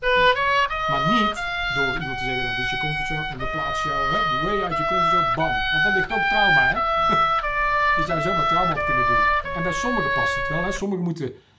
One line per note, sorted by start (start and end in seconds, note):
0.02 0.34 B4
0.34 0.68 C#5
0.69 1.35 D#5
1.35 2.00 F5
2.00 3.35 F#5
3.39 4.70 D#5
4.70 5.37 E5
5.39 6.06 F#5
6.09 6.75 G5
6.75 7.42 E5
7.42 8.07 D5
8.07 8.75 E5
8.75 9.43 D5
9.44 10.79 C#5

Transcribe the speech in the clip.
Mhm. Maar niet door iemand te zeggen... Nou, dit is je comfortzone. En we plaatsen jou hè, way uit je comfortzone. Bam. Want daar ligt ook trauma, hè? Mhm. Je zou zomaar trauma op kunnen doen. Ja. En bij sommigen past het wel. Hè. Sommigen moeten